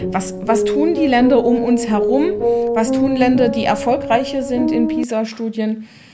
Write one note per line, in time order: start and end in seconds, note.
0.00 0.46 F#3
0.46 0.93 G#3
0.93 1.17 C#4
1.18 1.42 B3
1.42 1.90 A#3
1.91 2.39 G#3
2.40 2.85 A#3
2.85 3.33 C4
3.34 4.54 C#4
4.56 5.04 D#4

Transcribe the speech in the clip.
Was, was tun die Länder um uns herum? Was tun Länder, die erfolgreicher sind in PISA-Studien?